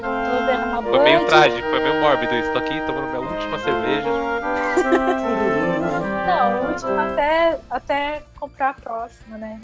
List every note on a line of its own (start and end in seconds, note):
0.00 0.81 A3
0.00 0.80 C4
0.00 0.79 C5
0.00 0.81 F5
0.79 1.61 A#3
0.79 1.60 F4
0.79 3.19 A#4
0.79 1.60 D5
1.60 3.21 D#3
1.60 3.60 D#4
1.60 3.17 G5
3.17 3.62 G#3
3.17 4.01 C5
3.17 3.57 D#5
3.61 4.02 A3
3.61 3.81 F4
3.61 4.81 F5
3.81 3.99 D#4
3.99 4.41 A#3
3.99 4.39 C#4
3.99 4.41 A#4
4.39 4.81 B3
4.39 4.79 D4
4.39 5.21 G4
4.79 6.39 C4
4.79 5.22 C4
4.79 5.61 E5
5.22 5.59 A3
5.22 5.80 A4
5.59 5.79 F3
5.59 5.80 D5
5.80 6.02 D3
5.80 6.00 F4
5.80 5.90 E5
5.90 5.99 F5
5.99 6.21 G3
5.99 6.61 G4
5.99 6.79 D5
6.21 6.39 F3
6.39 6.58 G3
6.39 6.80 B3
6.58 6.78 F2
6.58 6.80 F4
6.80 7.20 C3
6.80 7.22 G3
6.80 7.20 E4
6.80 7.22 C5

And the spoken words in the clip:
Tô bebendo uma Foi meio Bud. trágico, foi meio mórbido isso. Tô aqui tomando minha última cerveja. Não, última até, até comprar a próxima, né?